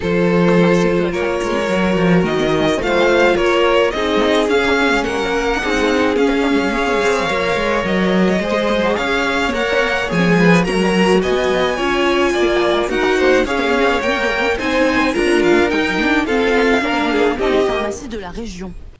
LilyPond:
<<
  \new Staff \with { instrumentName = "violin" } { \time 4/4 \tempo 4 = 107 c''2 cis''2 | dis''4 f''4 cis''4 dis''4 | f''4 fis''2 f''4~ | f''2 dis''2 |
f''4 fis''4 gis''4 ais''4 | gis''2. fis''4 | f''4 g''4 gis''4 ais''8 f''8 | g''4 f''2 dis''4 | }
  \new Staff \with { instrumentName = "violin" } { \time 4/4 a'2 ais'2~ | ais'4 c''4 ais'4 gis'4~ | gis'4 ais'4 gis'2 | cis''2. c''4 |
cis''2~ cis''8 b'8 ais'4 | dis''4 cis''4 d''4 ais'8 c''8 | cis''2 c''4 ais'4~ | ais'4 a'4 ais'8 gis'8 g'4 | }
  \new Staff \with { instrumentName = "viola" } { \time 4/4 f'2. fis'4~ | fis'4 f'2 dis'4 | cis'2 dis'4 cis'4 | gis'4 ais'2 gis'4~ |
gis'4 ais'4 gis'4 fis'4~ | fis'4 f'2 fis'4 | gis'4 ais'4 dis'4 f'4 | dis'8 d'8 c'4 d'4 dis'8 g'8 | }
  \new Staff \with { instrumentName = "cello" } { \time 4/4 f2 ais8 gis8 fis8 f8 | dis4 a4 ais4 c'4 | cis'4 ais4 c'4 cis'4~ | cis'8 c'8 ais8 gis8 fis4 gis4 |
cis'4 ais4 f4 fis4 | b4 cis'4 ais4 dis'4 | cis'4 ais4 c'4 d'4 | dis'4 f'4 ais4 c'8 ais8 | }
>>